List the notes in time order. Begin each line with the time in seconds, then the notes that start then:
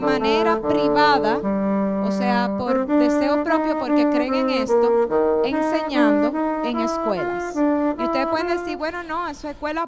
0.00 D3
0.19 A3
0.61 D3
1.42 G3
2.65 C4
2.86 D4
3.46 D#4
3.86 D4
4.26 C4
4.67 A#3
5.08 D#3
5.50 D#4
5.93 D4
6.32 D#4
6.73 E4
7.15 F4
7.54 D4
7.97 E4
8.37 F4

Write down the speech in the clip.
manera privada, o sea, por deseo propio, porque creen en esto, enseñando en escuelas. Y ustedes pueden decir, bueno, no, eso es escuela